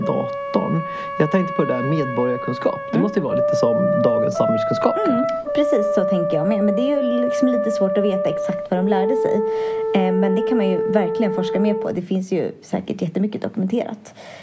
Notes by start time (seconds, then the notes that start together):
0.00 C#5
3.28 D5
4.34 E5
5.45 D5
8.73 A4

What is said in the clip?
datorn. Jag tänkte på det där medborgarkunskap. Det mm. måste ju vara lite som dagens samhällskunskap mm, Precis så tänker jag med. Men det är ju liksom lite svårt att veta exakt vad de lärde sig. Eh, men det kan man ju verkligen forska mer på. Det finns ju säkert jättemycket dokumenterat